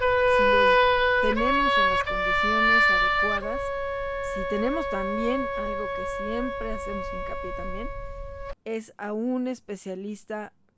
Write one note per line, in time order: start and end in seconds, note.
0.00 1.35 B4
1.35 2.03 C#5
2.05 3.41 D5
3.41 8.52 C#5